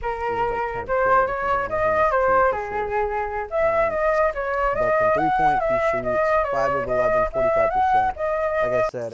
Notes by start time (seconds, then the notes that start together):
0.02 A#4
0.87 C5
1.26 C#5
1.69 D#5
2.11 C5
2.52 G#4
3.50 E5
3.90 D#5
4.34 C#5
4.75 D#5
5.17 F#5
5.60 E5
6.02 D#5
6.44 C#5
6.87 D#5
7.32 E5
7.69 F#5
8.16 D#5